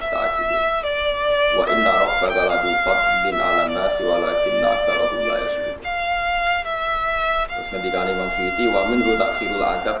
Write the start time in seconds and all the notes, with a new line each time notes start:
0.00 E5
0.83 D5
1.66 E5
2.06 F5
2.29 G5
2.49 F5
3.32 E5
3.68 D5
5.83 F5
6.64 E5
7.48 F5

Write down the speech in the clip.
tasta'jilun. Wa inna rabbaka ladu fadlin 'alan nasi walakinna aktsarahum la. Terus ketika Imam Syuuti wa minhu takhirul adab